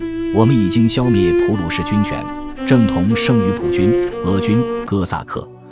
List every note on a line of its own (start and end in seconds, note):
0.00 1.02 E4
1.03 1.52 F4
1.52 2.55 D4
2.56 3.08 C4
3.10 3.60 A#3
3.60 4.11 F3
4.11 4.87 A#3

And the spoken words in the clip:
我们已经消灭普鲁士军权，正同剩余普军、俄军、哥萨克、